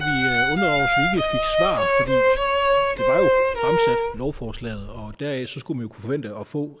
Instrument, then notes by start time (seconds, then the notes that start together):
violin
0.00 F#5
0.56 F5
1.17 D#5
1.76 C#5
2.07 C5
2.36 C#5
2.97 C5
3.55 A#4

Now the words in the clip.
vi øh, undrede over, at vi ikke fik svar, fordi det var jo fremsat lovforslaget, og deraf så skulle man jo kunne forvente at få